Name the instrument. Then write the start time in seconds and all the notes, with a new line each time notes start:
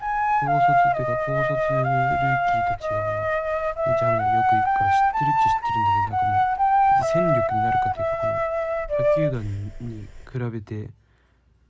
flute
0.00 G#5
0.47 F5
0.93 D#5
1.83 F5
2.80 D#5
3.75 E5
4.19 F#5
4.65 G5
5.12 A5
5.61 A#5
6.10 F#5
6.57 G5
7.01 E5
7.48 F#5
7.96 E5
8.88 D5